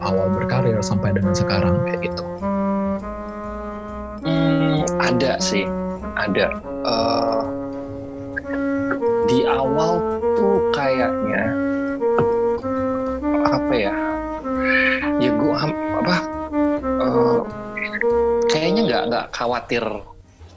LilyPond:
\new Staff \with { instrumentName = "bassoon" } { \time 4/4 \tempo 4 = 100 fis2 f2 | g4 gis2 cis'4 | f4 fis4 gis4 cis4~ | cis2 cis'4 ais4 |
a4 ais4 c'4 cis'4 | ais4 c'4 d'4 dis'4 | c'4 d'4 dis'4. d'8 | c'8 ais8 gis4 ais4 dis4 | }